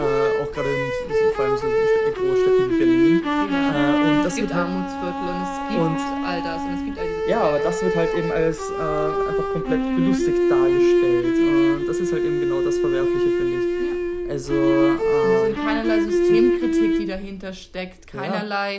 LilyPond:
\new Staff \with { instrumentName = "viola" } { \time 4/4 \tempo 4 = 112 a'4 b'4 a'8 gis'8 a'4 | fis'4 e'4 d'8 cis'8 d'4 | cis'1~ | cis'4 a'2. |
g'2 c'4 f'4~ | f'4 e'4 f'2~ | f'2. e'4 | a'4 d'8 e'8 f'4 e'4 | }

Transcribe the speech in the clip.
auch gerade in vor allem so Großstädten wie Berlin. Ja. Äh, und, und das es gibt halt, Armutsviertel und es gibt und, all das und es gibt all diese Probleme. Ja, aber das wird halt eben als einfach komplett belustigt lustig dargestellt. Und das ist halt eben genau das Verwerfliche, finde ich. Ja. Also. Ähm, und es sind keinerlei Systemkritik, die dahinter steckt, keinerlei